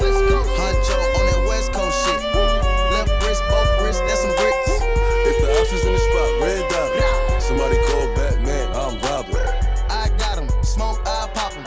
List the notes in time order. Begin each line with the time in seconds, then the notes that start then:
0.00 G4
0.46 C5
1.77 C#5
2.20 D5
2.61 C#5
3.06 D5
3.92 C5
4.80 A#4
5.46 A4
5.67 A#4
6.56 C5
7.41 A#4